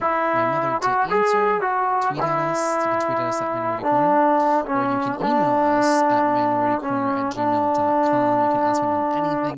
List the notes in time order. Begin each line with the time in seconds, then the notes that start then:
0.00 E4
0.81 F#4
1.10 G#4
1.61 F#4
2.20 E4
3.82 D4
4.65 C#4
5.21 D4
6.81 C#4
7.35 D4